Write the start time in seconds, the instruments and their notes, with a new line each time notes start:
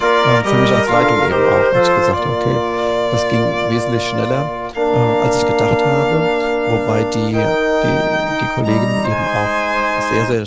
0.00 bassoon A#3, trombone F4, trumpet A#4, violin D5
0.43 bassoon G3, trombone G4, violin D#5
0.86 bassoon D3, trombone F4, violin F5
1.27 bassoon D#3, trombone G4, violin C5
1.74 bassoon F3, trombone F4, trumpet A4
2.13 bassoon A#2, trumpet A#4, violin D5
4.74 bassoon A#3, trombone D4, violin F5
7.31 bassoon D#3, trombone D#4, violin G5
8.24 bassoon D#4
8.65 bassoon G3, violin A#5
9.03 bassoon G#3, trumpet C5
9.10 violin G#5